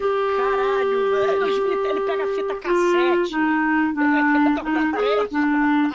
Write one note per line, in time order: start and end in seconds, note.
0.00 2.61 G4
2.64 3.29 F4
3.29 3.93 D#4
3.93 4.59 D4
4.61 4.93 D#4
4.93 5.26 G#4
5.31 5.93 D4